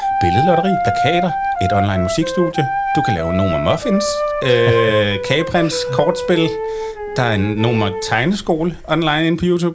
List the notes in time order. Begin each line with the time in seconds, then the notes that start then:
0.00 G5
0.63 F5
1.27 G5
1.55 F5
1.87 E5
2.20 C5
2.53 G5
3.16 E5
3.80 D5
4.42 C5
5.08 B4
5.37 C5
5.53 D5
5.70 B4
6.31 A4
6.94 G#4
7.56 A4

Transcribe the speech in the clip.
Billedlotteri, plakater, et online musikstudie. Du kan lave nummer muffins, øh, kageprints, kortspil. Der er en nummer tegneskole online inde på YouTube.